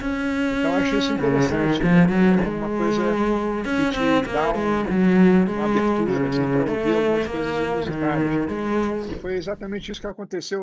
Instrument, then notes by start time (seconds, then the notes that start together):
cello
0.00 C#4
1.19 C#3
1.50 D#3
1.82 F3
2.08 F#3
2.44 G#3
3.64 C#4
3.94 C4
4.25 A#3
4.55 G#3
4.90 F#3
5.46 G#3
6.06 C#3
6.66 A3
7.26 A#3
7.88 D#3
8.48 G#3